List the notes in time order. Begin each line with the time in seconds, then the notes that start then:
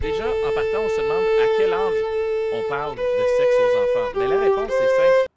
0.02 A4
2.96 B4
4.13 G4
4.68 C5